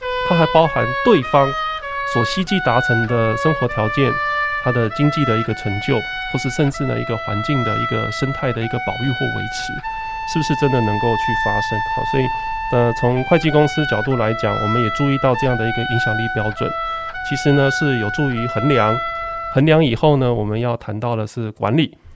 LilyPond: \new Staff \with { instrumentName = "oboe" } { \time 4/4 \tempo 4 = 98 b'4 cis''4 dis''4 cis''4 | fis''4 cis''4 d''2 | e''4 fis''2 e''4~ | e''2 fis''2 |
a''1~ | a''4. g''8 fis''4 e''4~ | e''4 a''16 fis''4.~ fis''16 e''4 | fis''2 e''2 | }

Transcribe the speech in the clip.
它还包含对方所希冀达成的生活条件，它的经济的一个成就，或是甚至呢一个环境的一个生态的一个保育或维持，是不是真的能够去发生？好，所以呃，从会计公司角度来讲，我们也注意到这样的一个影响力标准，其实呢是有助于衡量，衡量以后呢，我们要谈到的是管理。